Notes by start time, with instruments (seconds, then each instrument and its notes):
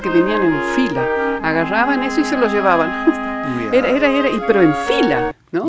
0.00 bassoon G#3, clarinet D#4, oboe C5, flute C5
0.26 oboe G#4
0.47 bassoon C#3, clarinet F4, flute A#4
0.94 bassoon D#3, clarinet D#4, oboe G4
1.15 clarinet C#4
1.38 bassoon G#3, clarinet C4, flute G#4, oboe G#4
2.32 flute D#5
3.93 clarinet G#4, oboe C5
4.39 bassoon C#4, oboe C#5, flute F5
4.84 bassoon A#3, clarinet C#4, flute F#5
5.11 clarinet D#4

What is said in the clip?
que venían en fila. Agarraban eso y se lo llevaban. era, era, era, y, pero en fila, ¿no?